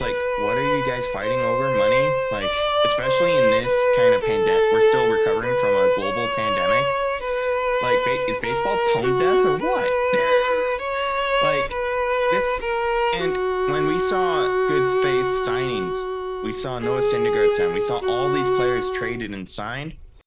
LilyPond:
\new Staff \with { instrumentName = "violin" } { \time 4/4 \tempo 4 = 100 b'2 c''2 | d''4 c''4 b'4 a'4~ | a'4 b'4 cis''2 | b'2 ais'4 fis'4 |
b'2 cis''4. b'8~ | b'4 ais'4 fis'2~ | fis'1 | gis'2 fis'2 | }